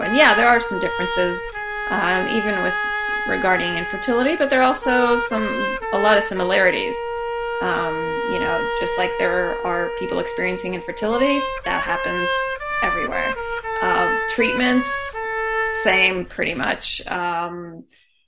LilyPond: \new Staff \with { instrumentName = "oboe" } { \time 4/4 \tempo 4 = 119 gis'4 ais'2 gis'4~ | gis'1~ | gis'4. ais'4 c''4 a'8~ | a'8 ais'2.~ ais'8~ |
ais'1~ | ais'2 c''4 cis''8 c''8~ | c''4 d''4 c''8 ais'8 a'4~ | a'8 b'8 cis''4 a'2 | }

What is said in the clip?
And yeah there are some differences um, even with regarding infertility but there are also some a lot of similarities. Um, you know just like there are people experiencing infertility that happens everywhere. Uh, treatments same pretty much. Um,